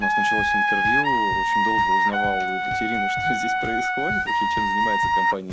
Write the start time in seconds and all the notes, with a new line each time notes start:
0.00 G#5
1.04 A#5
2.12 F#5
4.26 A#5